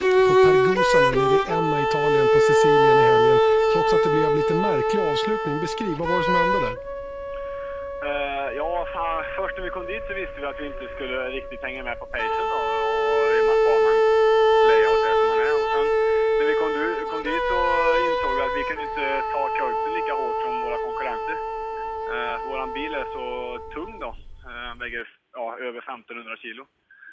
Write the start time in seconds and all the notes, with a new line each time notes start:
0.01 F#4
0.75 B4
1.14 G4
1.48 A4
6.04 B4
6.75 C#5
12.18 A4
17.25 B4
18.75 A4